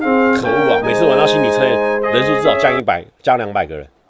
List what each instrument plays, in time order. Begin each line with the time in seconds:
0.00 trombone C4, tuba C4, horn G#4, trumpet F5
0.42 tuba A#3, trombone C#4, horn A#4, trumpet G5
0.81 tuba G#3, trombone D#4, horn C5, trumpet G#5
2.02 trombone G#4, trumpet D#5
2.43 tuba C#4, horn C#5, trumpet E5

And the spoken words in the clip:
可恶啊！每次玩到心理测验，人数至少降一百、降两百个人，